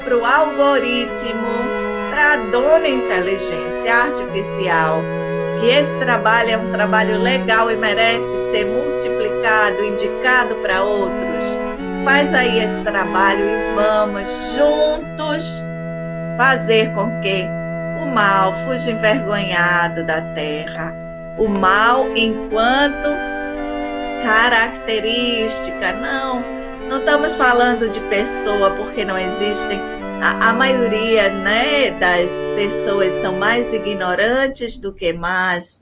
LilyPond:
<<
  \new Staff \with { instrumentName = "violin" } { \time 4/4 \tempo 4 = 56 e''2. dis''4 | cis''2. dis''4~ | dis''2 e''4 fis''4 | gis''4 fis''4 e''2~ |
e''1~ | e''4 g''4 f''4 e''4~ | e''4 fis''4 g''4 fis''4 | e''2 d''2 | }
  \new Staff \with { instrumentName = "violin" } { \time 4/4 cis''4 b'4 cis''4. b'8~ | b'2 ais'4 b'4~ | b'2. a'4 | b'4. a'8 gis'2~ |
gis'1 | a'4 g'2.~ | g'4 a'4 g'4 fis'4 | b'4 a'2. | }
  \new Staff \with { instrumentName = "viola" } { \time 4/4 gis'2 fis'2 | gis'2 fis'2~ | fis'2 b4 cis'8 dis'8 | e'4 dis'4 b2~ |
b1 | c'4 d'2 c'4~ | c'2 d'2~ | d'4 cis'4 fis'2 | }
  \new Staff \with { instrumentName = "cello" } { \time 4/4 cis'4 gis4 ais4 b4 | e2 fis4 b,4~ | b,4 a4 gis4 fis4 | gis8 a8 b4 e2~ |
e1 | a4 b2 c'4 | ais4 a4 b4 a4 | g4 a4 d2 | }
>>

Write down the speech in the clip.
para o algoritmo, para a dona inteligência artificial, que esse trabalho é um trabalho legal e merece ser multiplicado, indicado para outros? Faz aí esse trabalho e vamos juntos fazer com que o mal fuja envergonhado da terra. O mal, enquanto característica. Não, não estamos falando de pessoa porque não existem. A, a maioria né, das pessoas são mais ignorantes do que más,